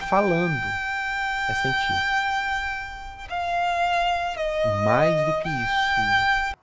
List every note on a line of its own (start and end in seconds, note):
0.00 3.27 G5
3.29 4.36 F5
4.36 5.44 D#5
5.44 6.53 G5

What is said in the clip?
falando, é sentir. Mais do que isso,